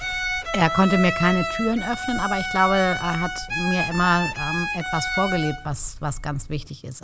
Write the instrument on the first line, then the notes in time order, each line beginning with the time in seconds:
violin
0.00 F#5
0.45 E5
1.75 F#5
3.49 G#5
3.91 A5
4.35 G#5
4.80 F#5